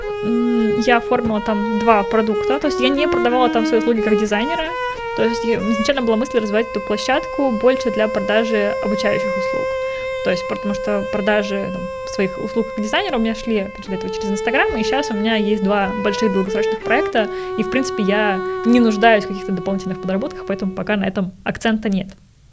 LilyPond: \new Staff \with { instrumentName = "violin" } { \time 4/4 \tempo 4 = 91 gis'2 ais'4. gis'8 | fis'8 f'8 dis'4 gis'8 ais'8 b'8 ais'8~ | ais'8 cis''8 c''2.~ | c''1~ |
c''1~ | c''4 a'2. | b'4 a'8 g'8 fis'2~ | fis'1 | }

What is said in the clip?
я оформила там два продукта, то есть я не продавала там свои услуги как дизайнера, то есть изначально была мысль развивать эту площадку больше для продажи обучающих услуг. То есть, потому что продажи там, своих услуг как дизайнера у меня шли, опять же, до этого через Инстаграм, и сейчас у меня есть два больших долгосрочных проекта, и, в принципе, я не нуждаюсь в каких-то дополнительных подработках, поэтому пока на этом акцента нет.